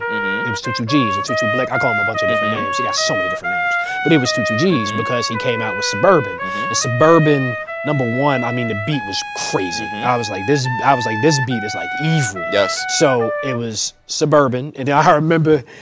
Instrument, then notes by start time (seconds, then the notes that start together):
trumpet
0.00 A#4
0.63 C5
0.87 C#5
1.27 D#5
1.72 F5
2.13 D#5
2.55 C#5
2.96 D#5
3.43 F5
3.85 F#5
4.24 D#5
4.70 C#5
5.33 B4
6.38 C#5
6.81 D#5
7.66 E5
8.91 G#5
10.63 A5
11.49 F#5
12.34 E5
12.76 F#5
13.19 D5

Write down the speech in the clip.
Mm-hmm. It was Tutu G's or Tutu Blick. I call him a bunch of different names. He got so many different names, but it was Tutu G's Mm-hmm. because he came out with Suburban. And Suburban number one, I mean, the beat was crazy. I was like, this. I was like, this beat is like evil. Mm-hmm. Yes. So it was Suburban, and then I remember